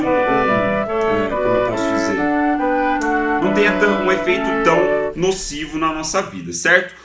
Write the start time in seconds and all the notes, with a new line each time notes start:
0.00 B3 B4 D5 F#5
0.24 A3
0.45 G3 E5
0.86 A3 A4 C#5
1.29 B3 F#4 B4 D5
1.70 C#4 E4 A4 E5
2.15 D4 F#5
2.57 B3 B4 G5
2.98 A3 F#4 F#5
3.41 G3 B4 E5
3.65 F#3
3.85 G3
4.06 E3
4.25 A3 C#4 A4
4.69 D3 F#4 D5